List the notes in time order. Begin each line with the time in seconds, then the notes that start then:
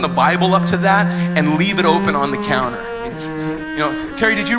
0.00 F3
1.67 G3
2.15 G#3
2.64 A#3
3.11 D#3
3.58 D#4
4.10 C#4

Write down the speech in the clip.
the Bible up to that and leave it open on the counter. You, you know, Terry, did you